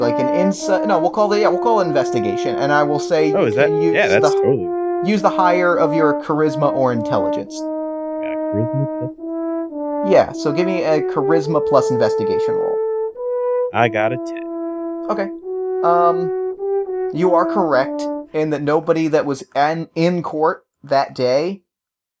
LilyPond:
\new Staff \with { instrumentName = "horn" } { \time 4/4 \tempo 4 = 105 d'4 dis'4 f'2~ | f'4. g'8 gis'4 g'4 | f'4 dis'4 d'4 dis'4 | d'4 dis'2. |
e'4 d'4 e'4 fis'8 g'8 | a'2. b'4 | e'2. fis'4~ | fis'4 g'8 fis'8 e'4 d'4 | }